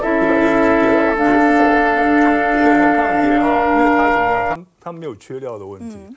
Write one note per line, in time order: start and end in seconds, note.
0.00 1.16 C#4
0.00 1.15 E4
0.00 3.40 A4
0.00 1.15 E5
1.16 4.55 D4
1.16 4.55 F5
3.41 4.54 A#4